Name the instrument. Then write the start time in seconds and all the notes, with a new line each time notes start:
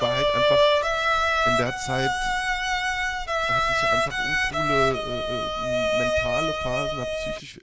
violin
0.00 D5
0.82 E5
1.66 F#5
3.27 E5
4.10 F#5
4.52 E5
4.93 D#5